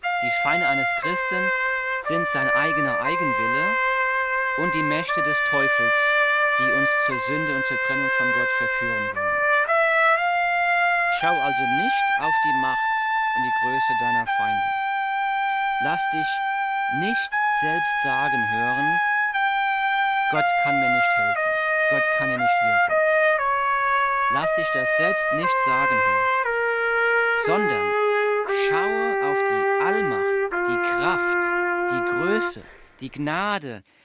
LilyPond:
\new Staff \with { instrumentName = "trumpet" } { \time 4/4 \tempo 4 = 59 f''4 c''4 d''4 c''4~ | c''4 d''2 c''4~ | c''4 d''8 e''8 f''4 g''4 | a''2 g''2~ |
g''4 gis''2 g''4 | f''4 dis''4 f''8 dis''8 cis''4 | dis''4 c''4 ais'4 gis'4 | g'2 f'2 | }